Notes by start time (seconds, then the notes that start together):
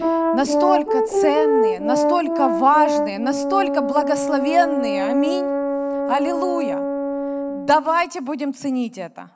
0.00 E4
0.47 D4
0.86 A4
1.12 G4
1.33 A4
1.78 D4
2.22 E4
2.69 D4
3.12 C#4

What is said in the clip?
настолько ценные, настолько важные, настолько благословенные. Аминь. Аллилуйя. Давайте будем ценить это.